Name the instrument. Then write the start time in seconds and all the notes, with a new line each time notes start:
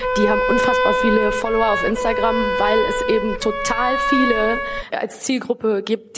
oboe
0.00 B4
1.44 C#5
1.94 B4
3.40 C#5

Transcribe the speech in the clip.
die haben unfassbar viele Follower auf Instagram, weil es eben total viele als Zielgruppe gibt,